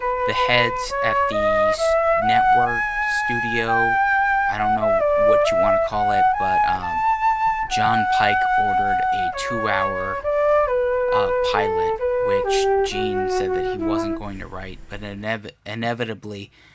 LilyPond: \new Staff \with { instrumentName = "flute" } { \time 4/4 \tempo 4 = 135 b'2 cis''4 dis''4 | e''4 fis''4 gis''2~ | gis''16 g''2 fis''8 e''8 d''8.~ | d''16 e''4 fis''4 gis''4 a''8.~ |
a''4~ a''16 fis''2~ fis''8.~ | fis''4 cis''2 d''4 | b'2 a'4 b'4 | g'4 fis'2 e'4 | }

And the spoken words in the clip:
the heads at the network studio, I don't know what you want to call it, but um, John Pike ordered a two hour uh, pilot, which Gene said that he wasn't going to write, but inev- inevitably,